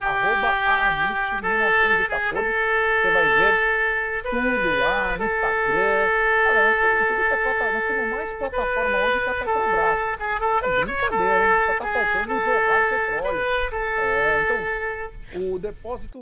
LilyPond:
\new Staff \with { instrumentName = "oboe" } { \time 4/4 \tempo 4 = 127 g'2. a'4~ | a'8 gis'8 a'2.~ | a'4 b'2 a'4~ | a'1~ |
a'2 b'2 | a'4. gis'8 a'8 b'8 cis''8 a'8~ | a'4 gis'4 a'2 | b'4 a'2. | }